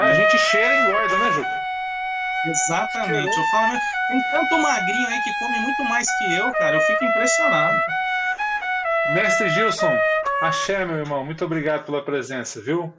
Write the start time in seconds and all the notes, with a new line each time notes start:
0.00 D#5
0.46 E5
0.92 C#5
1.41 F#5
3.26 A5
3.73 G#5
3.93 F#5
5.09 G#5
6.06 F#5
6.53 D#5
6.99 E5
7.88 F#5
8.37 G#5
8.61 F#5
8.84 E5
9.77 D#5
10.23 C#5